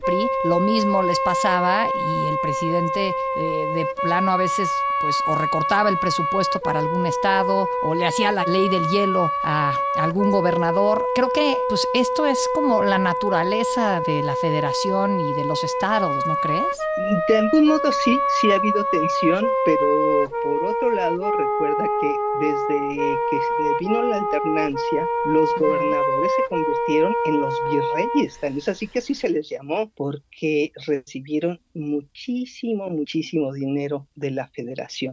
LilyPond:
\new Staff \with { instrumentName = "saxophone" } { \time 4/4 \tempo 4 = 68 c''1~ | c''8 cis''2. b'8~ | b'4. cis''2 b'8~ | b'1~ |
b'2 cis''4 dis''4 | cis''2 c''4 ais'4 | gis'2 ais'4 gis'4 | ais'4 c''4 ais'2 | }